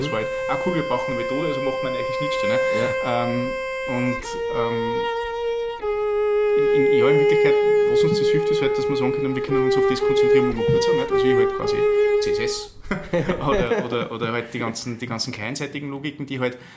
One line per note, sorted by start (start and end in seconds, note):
0.00 4.21 C5
4.23 5.79 A#4
5.79 9.48 G#4
9.48 10.00 G4
10.00 10.52 G#4
10.56 11.09 A#4
11.09 11.60 G4
11.60 12.66 G#4